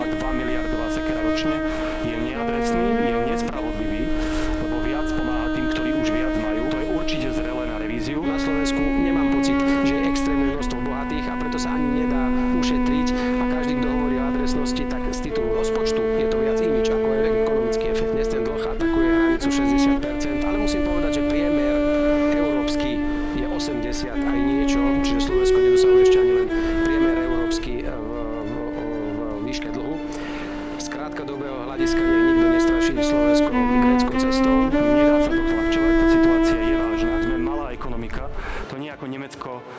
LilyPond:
\new Staff \with { instrumentName = "viola" } { \time 4/4 \tempo 4 = 51 dis'2 ais4 dis'4~ | dis'2. cis'4~ | cis'4 b2.~ | b4 a2. |
e'8 cis'8 d'2.~ | d'8 cis'4 fis'4 e'4 d'8~ | d'2. e'4 | d'8 b8 c'8 d'8 e'2 | }